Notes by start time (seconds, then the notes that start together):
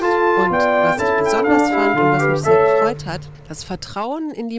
0.00 F4 A4 A5
0.49 B3 D5 G5
0.96 C#4 E4 A4 A5
1.24 G5
1.44 D4 F5
1.71 E4 G4
1.93 D3 F4 A4
2.18 G4 B4
2.43 A3 A4 C#5 E5